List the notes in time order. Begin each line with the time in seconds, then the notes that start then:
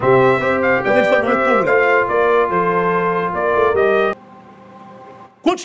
0.00 C3 C4 G4 E5
0.39 C4 G4 C5
0.62 F5
0.84 B3 D5 G5
1.25 C4 C5 E5
1.46 A#3
1.66 A3 F4 F5
2.08 A#3 A#4 D5
2.48 F3 A4 C5
3.33 A#3 A#4 D5
3.55 A3
3.73 G3 G4 D#5